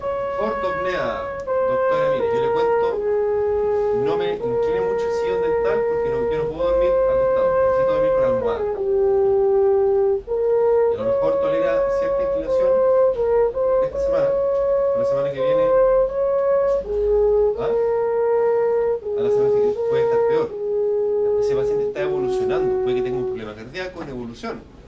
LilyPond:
\new Staff \with { instrumentName = "horn" } { \time 4/4 \tempo 4 = 82 cis''2 c''4 ais'4 | gis'2 ais'2~ | ais'4 c''2~ c''8 ais'16 gis'16 | g'2 ais'4 cis''4~ |
cis''4 c''4 ais'8 c''8 cis''4~ | cis''4 c''4 cis''4 gis'4 | ais'2 gis'4 ais'4 | gis'2 fis'2 | }